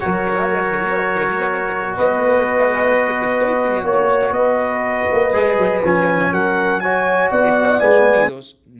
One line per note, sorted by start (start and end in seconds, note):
0.00 1.98 F#3
0.00 5.33 F#4
0.00 1.96 A#4
0.00 1.96 C#5
1.96 3.83 B3
1.96 3.82 B4
1.96 3.84 D#5
3.83 4.31 A#3
3.83 4.33 C#5
4.31 5.05 B3
4.31 6.32 B4
4.31 5.81 D#5
5.11 5.35 A#3
5.33 5.57 G#3
5.33 5.82 G#4
5.57 5.82 F#3
5.84 6.31 F3
5.84 6.83 C#4
5.84 6.33 G#5
6.31 7.30 F#3
6.31 6.81 A#4
6.31 6.80 F#5
6.80 7.80 F#4
6.80 7.31 C#5
6.80 7.29 G#5
7.31 7.81 B3
7.31 8.29 D5
7.31 7.79 F#5
7.79 8.29 G#3
7.79 8.29 B3
7.79 8.29 G#5